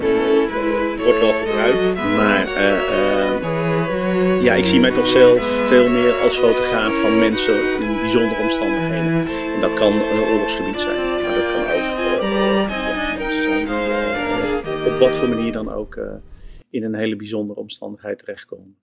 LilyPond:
<<
  \new Staff \with { instrumentName = "violin" } { \time 4/4 \tempo 4 = 123 a'4 b'4 cis''4 dis''4 | e''4 fis''8 e''8 dis''4 cis''4~ | cis''2 b'4 e''4~ | e''4 dis''4 cis''4 fis''4 |
gis''2. a''4~ | a''2. g''4~ | g''8 gis''8 ais''4 gis''4 g''4 | f''2 dis''2 | }
  \new Staff \with { instrumentName = "violin" } { \time 4/4 e'2 a'2 | b'4 cis''4. b'4.~ | b'4 ais'4 fis'4 b'4 | cis''4 b'4 ais'4 b'4~ |
b'2. c''4~ | c''2 d''2 | dis''4 d''4 dis''4 ais'4 | c''4 ais'8 gis'8 g'2 | }
  \new Staff \with { instrumentName = "viola" } { \time 4/4 cis'4 e'2 fis'4 | b4 fis'2 gis'4 | fis'4. e'8 dis'4 b4 | fis'2 e'4 fis'4 |
e'1~ | e'2 f'2 | dis'8 f'8 g'4 dis'2~ | dis'4 d'4 ais2 | }
  \new Staff \with { instrumentName = "cello" } { \time 4/4 a4 gis4 a4 gis8 fis8 | gis4 ais4 b4 e4 | fis4 fis,4 b,4 gis4 | ais4 b4 cis'4 dis'4 |
e'2 e4 a4~ | a2 d'8 c'8 ais4 | c'4 g4 c'8 d'8 dis'4 | gis4 ais4 dis2 | }
>>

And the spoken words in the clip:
het wordt wel gebruikt, maar ehm, ja, ik zie mij toch zelf veel meer als fotograaf van mensen in bijzondere omstandigheden. En dat kan een oorlogsgebied zijn, maar dat kan ook uh, uh, ja, mensen zijn die uh, op wat voor manier dan ook in een hele bijzondere omstandigheid terechtkomen.